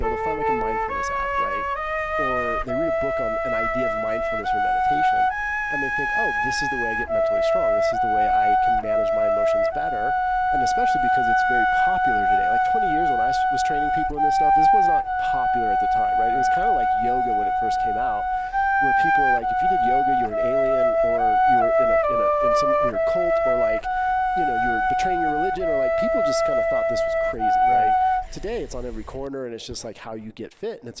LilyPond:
\new Staff \with { instrumentName = "flute" } { \time 4/4 \tempo 4 = 68 a'4 cis''4 dis''4 e''4~ | e''4 fis''4 gis''2 | e''4 fis''4 e''4 fis''4~ | fis''1 |
g''4 fis''2.~ | fis''4 g''4 fis''4 e''4 | fis''8 e''8 d''4 e''4 fis''4~ | fis''4 e''2 fis''4 | }